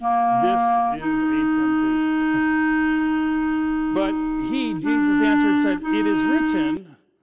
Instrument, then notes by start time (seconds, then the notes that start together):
clarinet
0.00 A#3
0.98 D#4
4.82 D4
5.81 D#4